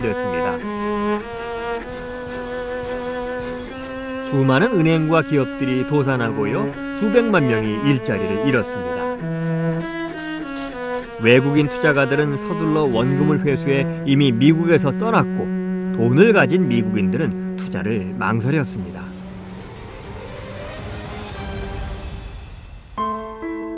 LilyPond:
\new Staff \with { instrumentName = "cello" } { \time 4/4 \tempo 4 = 98 b4 gis4 ais4 b4~ | b2 c'2 | cis'2 cis4 cis'4 | a8 gis8 a4 b4 e4 |
e'8 dis'8 cis'8 b8 ais4 b8 ais8 | gis4 fis4 e4 fis4~ | fis1~ | fis1 | }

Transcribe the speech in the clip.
됐습니다. 수많은 은행과 기업들이 도산하고요, 수백만 명이 일자리를 잃었습니다. 외국인 투자가들은 서둘러 원금을 회수해 이미 미국에서 떠났고 돈을 가진 미국인들은 투자를 망설였습니다.